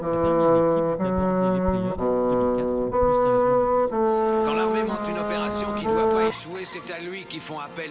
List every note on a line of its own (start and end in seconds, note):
0.00 0.97 E3
0.98 1.94 F#3
1.96 2.90 B2
2.90 3.87 B3
3.90 4.87 A3
4.87 5.82 G#3
5.82 6.30 A3